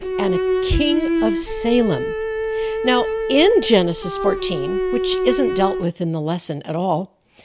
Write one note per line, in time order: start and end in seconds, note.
0.02 0.72 F#4
0.72 1.45 E4
1.46 4.02 A4
4.02 4.38 G4
4.38 5.83 F#4